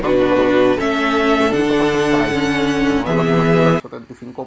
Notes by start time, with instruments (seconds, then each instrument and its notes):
0.00 cello B2, viola D4, violin F#4 B4
0.76 cello A3, viola C#4, violin A4 E5
1.50 cello D3, viola D4, violin F#5
2.30 viola C#4
3.04 cello E3, viola B3, violin G#4 E5